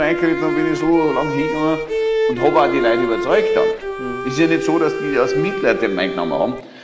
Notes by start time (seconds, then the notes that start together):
0.02 F4
0.92 A#4
1.89 A4
2.36 F4
3.29 A4
3.80 G4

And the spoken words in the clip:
eingeredet, dann bin ich so lange hingegangen und habe auch die Leute überzeugt dann. Mhm. Ist ja nicht so, dass die aus Mitleid den Wein genommen haben,